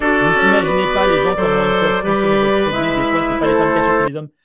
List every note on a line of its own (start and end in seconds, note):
0.00 0.32 D4
0.00 1.00 F#4
0.00 0.63 A4
0.00 2.72 D5
0.35 0.65 C#4
0.63 1.34 B3
0.63 1.32 B4
1.00 1.34 G4
1.36 2.03 F#3
1.36 2.03 A4
1.36 2.03 C5
2.03 2.70 G3
2.03 2.71 G4
2.03 3.40 B4
2.70 3.38 G#3
2.70 4.08 E4
2.70 3.41 E5
3.40 4.08 A3
3.40 4.08 A4
3.40 4.08 C5